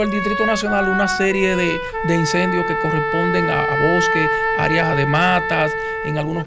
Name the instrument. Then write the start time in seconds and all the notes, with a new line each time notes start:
oboe
0.00 C#5
0.64 F#4
1.28 B4
1.92 A4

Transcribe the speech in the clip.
del Distrito Nacional una serie de, de incendios que corresponden a, a bosques, áreas de matas, en algunos